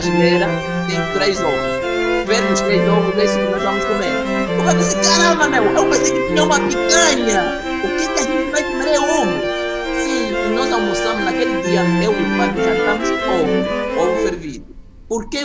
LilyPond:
<<
  \new Staff \with { instrumentName = "violin" } { \time 4/4 \tempo 4 = 134 a''4 g''2 e''4 | f''4 e''4 d''2 | e''4 f''8 e''8 d''2 | c''2. f''4 |
g''2. a''4~ | a''4 g''2 f''8 g''8~ | g''2 a''4 g''4 | f''4 e''4 d''4 c''4 | }
  \new Staff \with { instrumentName = "violin" } { \time 4/4 c''2 e''4 c''4~ | c''8 b'8 c''2 b'4 | c''2. b'4 | g'2 a'8 ais'8 c''4 |
d''4 c''2. | d''2 c''2 | d''4 c''2~ c''8 b'8 | a'4 g'8 c''8 a'8 b'4 a'8 | }
  \new Staff \with { instrumentName = "viola" } { \time 4/4 f'4 g'2. | f'4 g'4 a'4 g'4~ | g'4 c'4 a'4 g'8 f'8 | e'2 f'2~ |
f'4 e'8 f'8 g'8 e'8 f'4~ | f'2 e'4 f'4~ | f'4 e'4 f'8 e'8 d'4 | c'8 d'8 e'8 c'4 b8 c'16 d'16 e'8 | }
  \new Staff \with { instrumentName = "cello" } { \time 4/4 f4 e8 f8 e8 d8 c4 | a4 g4 f4 g4 | c'8 b8 a8 g8 f4 g4 | c2 f8 g8 a4 |
ais8 cis'8 c'8 d'8 e'8 c'8 f'8 e'8 | d'8 c'8 ais2 a4 | ais4 c'4 f4 g4 | a8 b8 c'8 a8 fis8 gis8 a4 | }
>>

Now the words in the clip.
geleira, tem três ovos. Ferve os três ovos, é isso que nós vamos comer. O Fábio disse, caramba, meu, eu pensei que tinha uma picanha. O que, que a gente vai comer é ovo. Sim, e nós almoçamos naquele dia, eu e o Fábio jantamos ovo, ovo fervido. Por que